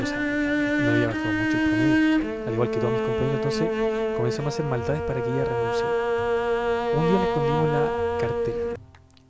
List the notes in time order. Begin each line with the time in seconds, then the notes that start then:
0.00 D4
1.11 D#4
2.22 A3
4.39 A#3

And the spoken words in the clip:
O sea, ya me, había bajado mucho el promedio. Al igual que todos mis compañeros. Entonces comenzamos a hacer maldades para que ella renunciara. Un día le escondimos la cartera.